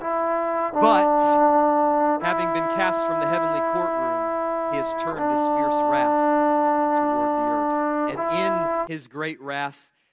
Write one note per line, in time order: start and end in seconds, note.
0.00 0.73 E4
0.73 2.20 D4
2.20 5.16 E4
5.17 8.13 D4
8.16 8.87 E4